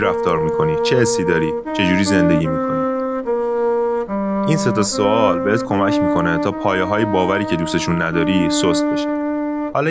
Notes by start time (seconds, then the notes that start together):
0.00 A#3
1.64 D#4
2.04 D4
2.43 C4
3.24 A#3
4.07 G3
4.90 C4
5.68 D4
6.49 D#4
8.10 D4